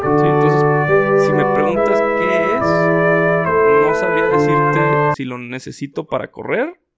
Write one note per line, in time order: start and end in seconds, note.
0.00 0.87 D3
0.00 0.88 F#4
0.00 0.86 A4
0.00 1.73 D5
0.87 1.73 G3
0.87 1.31 G4
0.87 2.59 B4
1.31 1.73 F#4
1.73 2.59 G#3
1.73 4.30 E4
1.73 2.60 E5
2.60 3.45 E3
2.60 3.45 G#4
2.60 3.45 D5
3.45 4.30 A3
3.45 5.14 A4
3.45 3.87 C5
3.87 4.30 B4
4.30 5.14 D3
4.30 4.73 F4
4.30 5.14 C5
4.74 5.14 D4